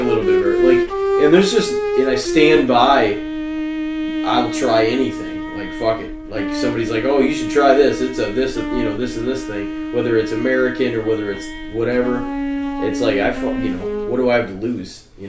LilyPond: \new Staff \with { instrumentName = "viola" } { \time 4/4 \tempo 4 = 135 gis'8 fis'8 f'4 g'4 gis'4~ | gis'4 f'4 dis'2~ | dis'1~ | dis'2~ dis'16 d'4 dis'8.~ |
dis'2.~ dis'16 d'8.~ | d'16 dis'2.~ dis'8.~ | dis'2. cis'4~ | cis'2 c'4 gis4 | }